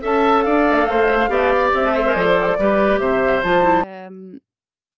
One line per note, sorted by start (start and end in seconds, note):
0.00 0.45 C#4
0.00 1.27 A4
0.00 0.44 E5
0.00 0.42 A5
0.42 0.87 D4
0.42 0.88 D5
0.42 1.70 F5
0.87 1.28 A3
0.87 1.30 C5
1.27 1.71 B3
1.27 1.90 G4
1.27 1.93 D5
1.73 2.15 C4
1.73 2.13 E5
1.93 2.05 A4
1.93 2.57 C5
2.05 2.16 A#4
2.13 2.57 F3
2.13 2.59 A4
2.13 2.98 D5
2.58 2.99 G3
2.58 3.42 G4
2.58 3.00 B4
2.99 3.41 C3
2.99 3.84 C5
2.99 3.41 E5
3.42 3.84 F3
3.42 3.61 F4
3.42 3.84 A5
3.61 3.83 E4